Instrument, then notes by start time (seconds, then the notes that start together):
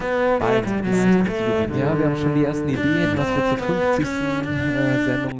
cello
0.00 B3
0.42 A3
0.64 G3
0.83 F#3
1.28 A3
1.68 D3
2.76 D4
3.17 C4
3.58 B3
4.03 C#4
4.44 D4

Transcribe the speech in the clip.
Bald, Äh, ist, bald ist es soweit. Jubiläum. Ja, wir haben schon die ersten Ideen, was wir zur 50. Äh, Sendung